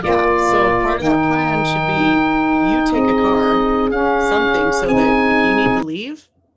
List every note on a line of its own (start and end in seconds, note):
0.00 0.99 A#3
0.00 0.97 F4
0.00 2.94 A#4
0.00 0.99 D5
0.99 1.96 D#3
0.99 3.90 D#4
0.99 2.93 G5
1.96 2.93 D#4
2.93 3.91 C4
2.93 5.82 G#4
2.93 3.90 D#5
3.90 4.86 C#4
3.90 4.87 F5
4.86 5.82 C4
4.86 5.82 D#4
4.86 5.82 G#5